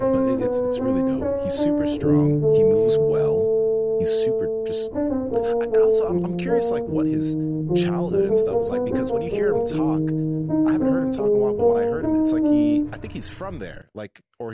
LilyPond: \new Staff \with { instrumentName = "tuba" } { \time 4/4 \tempo 4 = 150 c'4 b4 c'4 cis'4 | d'4 d4 a2~ | a1~ | a16 d'8 c'8 ais4 a4 f8.~ |
f16 ais4 dis2 f8.~ | f16 g8 a8 ais8 b8 c'8 ais8 gis8 ais16~ | ais16 dis2 dis'8. c'4 | gis4 ais4 dis'4 d'4 | }